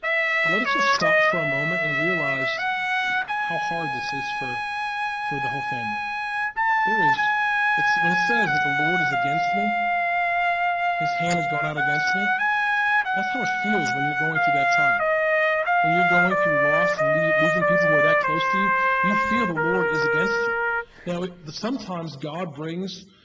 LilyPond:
\new Staff \with { instrumentName = "trumpet" } { \time 4/4 \tempo 4 = 92 e''4 cis''8 dis''8 e''2 | fis''4 gis''2.~ | gis''2 a''4 gis''4~ | gis''4 fis''4 f''2~ |
f''2 fis''4 gis''4 | fis''2 f''4 dis''4 | f''4 d''4 dis''4 d''4 | c''2 ais'2 | }